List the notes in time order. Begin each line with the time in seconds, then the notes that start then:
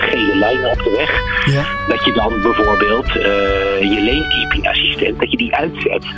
0.01 A4
0.76 B4
1.53 C#5
2.28 D5
3.01 E5
3.81 F#5